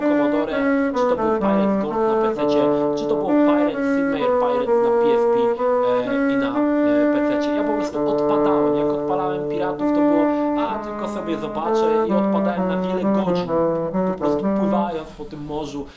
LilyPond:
\new Staff \with { instrumentName = "bassoon" } { \time 4/4 \tempo 4 = 129 d'4 cis'4 b8 a8 g4 | a4 d2 d'4 | cis'4 b4 ais2 | b4 cis'4 d'2~ |
d'4 d2.~ | d4 d'2 gis4~ | gis4 a4 g4 fis4 | g8 f8 e4 fis8 d8 g4 | }